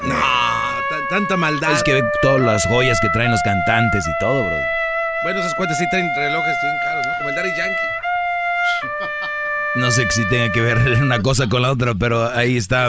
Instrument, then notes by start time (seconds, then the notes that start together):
trumpet
0.00 C#5
1.64 D5
2.40 E5
3.23 F5
4.03 E5
5.62 F5
7.20 E5
8.02 F5
8.81 D5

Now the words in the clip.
No, tan- tanta maldad. Es que ve todas las joyas que traen los cantantes y todo, Brody. Bueno, esos cuates sí traen relojes bien caros, ¿no? Como el Daddy Yankee. No sé si tenga que ver una cosa con la otra, pero ahí está.